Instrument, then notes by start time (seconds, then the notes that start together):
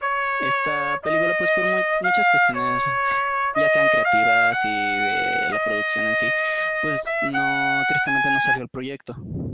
trumpet
0.01 C#5
1.03 D#5
2.03 F5
2.54 C#5
3.54 D#5
4.04 F5
4.51 F#5
5.52 D#5
7.05 E5
7.33 F#5
8.06 G#5